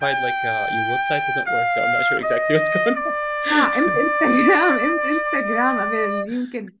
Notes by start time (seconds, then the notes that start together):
0.00 G5
1.45 F5
2.21 D#5
2.94 D5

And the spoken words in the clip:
find like uh, your website doesn't work, so I'm not sure exactly what's going on. اه قمت انستغرام قمت انستغرام قبل يمكن